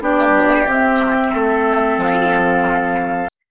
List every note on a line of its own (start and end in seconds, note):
0.00 0.66 B3
0.00 0.66 D4
0.00 1.32 G4
0.00 0.69 D5
0.66 1.32 C4
0.66 3.29 C4
0.66 2.01 E5
1.32 1.97 A3
1.32 3.29 A4
1.97 3.28 F3
1.97 3.29 F5